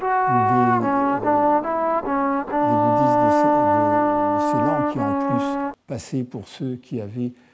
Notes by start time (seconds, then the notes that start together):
0.00 F#4
0.80 C#4
1.23 D4
1.62 E4
2.05 C#4
2.51 D4
4.95 C#4